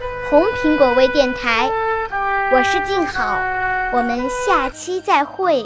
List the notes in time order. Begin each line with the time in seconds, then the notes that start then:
0.00 B4
1.56 A4
2.10 G4
3.13 F#4
4.17 B4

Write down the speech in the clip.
红苹果微电台。我是静好，我们下期再会。